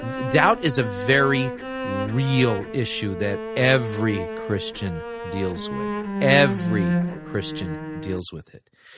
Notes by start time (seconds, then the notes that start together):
0.00 C4
0.52 B3
1.61 C4
2.09 A#3
2.64 A3
4.76 A#3
5.55 G#3
6.04 G3
6.56 F3
7.14 D#3